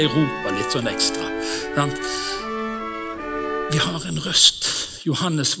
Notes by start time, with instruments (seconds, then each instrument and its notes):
0.00 double bass A3, cello F#4, viola C#5, oboe A5
0.40 double bass B3, viola D5
0.78 double bass C#4, cello E4, viola A4, oboe G5
1.60 double bass D4, cello F#4, oboe F#5
1.98 viola D5
2.19 cello G4
2.38 double bass A3, cello A4, oboe E5
2.79 cello E4, viola C#5
3.16 double bass D4, cello F#4, viola A4, oboe D5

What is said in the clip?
jeg roper litt sånn ekstra. Vi har en røst. Johannes